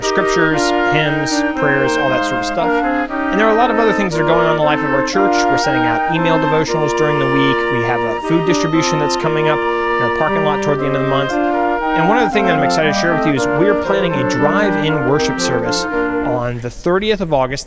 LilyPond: <<
  \new Staff \with { instrumentName = "flute" } { \time 4/4 \tempo 4 = 117 dis''4 f''4 g''2 | f''2 dis''2 | d''4 c''4 f''4 g''4 | a''4 ais''2.~ |
ais''4 a''4 ais''2~ | ais''4 dis''4 f''4 g''4 | f''4 dis''4 d''4 c''4 | ais'2 a'4 ais'4 | }
  \new Staff \with { instrumentName = "oboe" } { \time 4/4 ais'2. c''4~ | c''4 ais'8 gis'8 g'4 a'4 | ais'4 a'4 ais'2 | c''4 d''2. |
dis''2 d''2~ | d''4 c''4. ais'4. | c''8 a'8 g'4 f'8 ais'4 a'8~ | a'8 g'8 f'8 g'4 f'4. | }
  \new Staff \with { instrumentName = "clarinet" } { \time 4/4 g'4 f'4 dis'2~ | dis'4 d'4 dis'2 | f'4 dis'4 f'4 dis'4~ | dis'4 f'2. |
g'4 f'2. | g'2 f'4 dis'8 d'8 | c'4 ais8 c'8 d'4 g'8 d'8~ | d'4. c'4 d'16 dis'16 d'4 | }
  \new Staff \with { instrumentName = "bassoon" } { \time 4/4 dis'4 d'4 dis'8 d'8 c'8 ais8 | gis4 ais8 c'8 cis'4 c'4 | ais4 c'4 d'4 dis'4 | c'4 ais2. |
dis'8 d'8 c'4 ais2 | g4 c'4 d'4 dis'4 | a8 f8 g8 a8 ais4 e8 fis8 | g4 d8 dis8 f4 ais,4 | }
>>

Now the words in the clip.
scriptures, hymns, prayers, all that sort of stuff. And there are a lot of other things that are going on in the life of our church. We're sending out email devotionals during the week. We have a food distribution that's coming up in our parking lot toward the end of the month. And one other thing that I'm excited to share with you is we are planning a drive in worship service on the 30th of August,